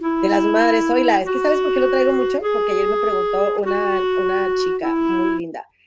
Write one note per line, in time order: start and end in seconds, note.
0.00 1.20 E4
1.23 2.40 F#4
2.40 3.60 G#4
3.63 4.80 F#4
4.80 5.40 E4